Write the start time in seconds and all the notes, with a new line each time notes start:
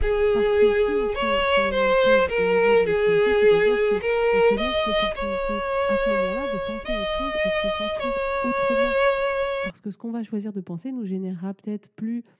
0.02 G#4
1.15 C#5
1.71 C5
2.28 A#4
2.86 G#4
4.01 A#4
4.57 D#5
5.15 C#5
6.84 D#5
7.99 C#5